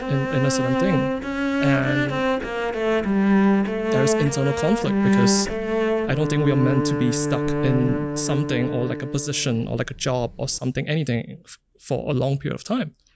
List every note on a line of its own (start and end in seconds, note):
0.00 1.21 C4
1.22 1.83 C#4
1.83 2.09 D4
2.09 2.39 C4
2.43 2.73 A#3
2.73 3.04 A3
3.04 3.65 G3
3.66 4.27 A3
4.27 4.85 A#3
4.85 5.45 G3
5.49 6.08 A3
6.08 9.57 D3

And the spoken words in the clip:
in in a certain thing, and there's internal conflict because I don't think we are meant to be stuck in something or like a position or like a job or something, anything f- for a long period of time.